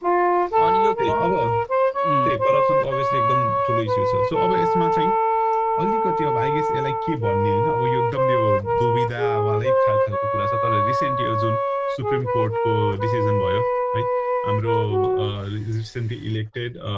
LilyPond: \new Staff \with { instrumentName = "saxophone" } { \time 4/4 \tempo 4 = 125 f'4 a'4 ais'4. c''8 | cis''4 c''4 cis''2 | b'4 a'2.~ | a'2. ais'4~ |
ais'4 c''4 ais'4 gis'4 | c''4 cis''2.~ | cis''4 gis'8 b'8 ais'4 b'4~ | b'2~ b'8 ais'8 fis'4 | }